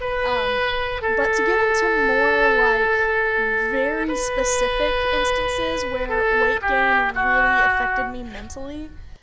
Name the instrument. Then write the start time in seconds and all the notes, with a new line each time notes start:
oboe
0.00 B4
1.01 A4
4.08 B4
6.09 A4
6.61 G4
7.14 F#4